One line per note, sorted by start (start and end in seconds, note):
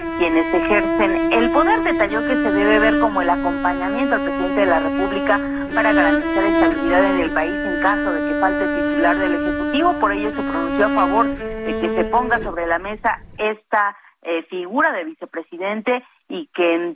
0.00 2.07 E4
2.08 3.10 D4
3.10 5.69 C#4
5.71 6.21 D4
6.21 6.72 E4
6.73 7.25 C#4
7.26 10.33 D4
10.33 11.37 C#4
11.38 12.41 A3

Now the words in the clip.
quienes ejercen el poder. Detalló que se debe ver como el acompañamiento al presidente de la República para garantizar estabilidad en el país en caso de que falte titular del Ejecutivo. Por ello se pronunció a favor de que se ponga sobre la mesa esta eh, figura de vicepresidente y que en